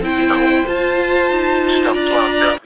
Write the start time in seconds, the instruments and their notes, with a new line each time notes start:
0.00 cello C4, viola E4, violin C5 G5
0.66 viola F4, cello F4, violin A5
1.30 cello D#4
1.93 cello D4, violin D5 A#5